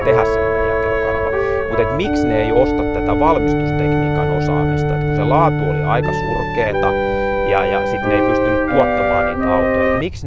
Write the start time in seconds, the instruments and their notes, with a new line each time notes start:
0.00 tuba A3, trombone E4, trumpet C#5, horn C#5
1.32 trombone G4
1.71 trombone E4
2.02 trombone D4, tuba D4, horn A4, trumpet F#5
3.36 tuba D3
6.02 tuba F#3, trumpet A5
6.68 tuba G3, horn B4, trumpet G5
8.02 tuba D#4, trombone G4, horn C5
8.67 tuba B3, horn D5, trumpet F5
9.35 tuba C4, horn C5, trumpet D#5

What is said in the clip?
tehdä semmoinen jakelukanava. Mutta miksi ne ei osta tätä valmistustekniikan osaamista? Et kun se laatu oli aika surkeeta ja, ja sitten ne ei pystynyt tuottamaan niitä autoja. Et miksi